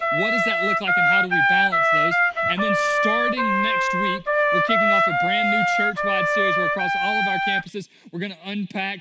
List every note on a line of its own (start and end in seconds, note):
0.00 0.84 E5
0.86 1.29 F5
1.30 1.71 G5
1.71 2.10 E5
2.10 2.32 F5
2.35 2.56 E5
2.57 3.36 D5
3.36 4.21 C5
4.26 4.68 D5
4.68 5.09 E5
5.09 5.95 F5
5.96 6.78 D5
6.78 7.63 G5